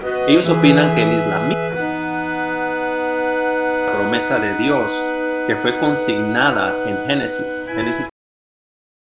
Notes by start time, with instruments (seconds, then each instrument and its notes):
0.00 double bass B3, saxophone F#4, clarinet B4 D#5
0.43 double bass E3, saxophone G#4, clarinet E5
1.73 double bass B3, saxophone D#4, clarinet F#5
7.66 double bass E4, saxophone E4, clarinet G#5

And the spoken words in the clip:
ellos opinan que el islamismo promesa de Dios que fue consignada en Génesis. Génesis